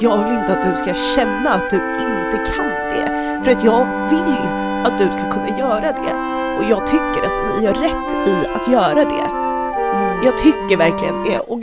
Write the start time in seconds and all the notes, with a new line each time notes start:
0.00 D4 A4 F#5
0.45 C4
0.85 B3 B4 G5
1.69 C4 E4 A4
2.54 D4 F#5
3.38 G3 B4 G5
5.90 C4 E4 C5
6.76 B3 D4 D5
7.20 G4
7.62 C4 E4 C5
8.04 D4 F4
8.45 E4
8.89 D4 D5 A5
9.31 C4
9.72 A#3 G4 G5
10.14 A3 A#5
10.59 G3
10.99 F4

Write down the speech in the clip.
jag vill inte att du ska känna att du inte kan det. För att jag vill att du ska kunna göra det. Och jag tycker att ni gör rätt i att göra det. Mm. Jag tycker verkligen det. Och